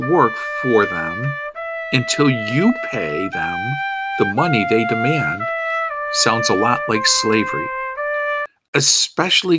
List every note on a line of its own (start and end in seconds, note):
0.00 1.54 D5
1.54 3.31 E5
3.31 4.34 G5
4.36 5.39 F5
5.39 5.89 E5
5.89 6.92 D5
6.93 7.96 C5
7.96 8.46 D5